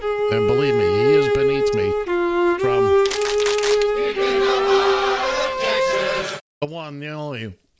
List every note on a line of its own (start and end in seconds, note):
0.00 2.06 G#4
2.06 2.58 F4
2.58 3.10 G4
3.13 4.15 G#4
4.15 5.18 G4
5.19 6.22 C5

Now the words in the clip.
and believe me, he is beneath me from the one, the only,